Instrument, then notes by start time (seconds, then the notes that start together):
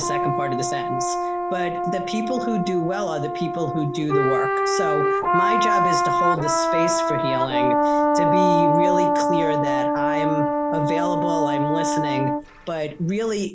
trombone
0.00 F4
4.09 G4
5.24 F4
6.38 E4
7.49 D4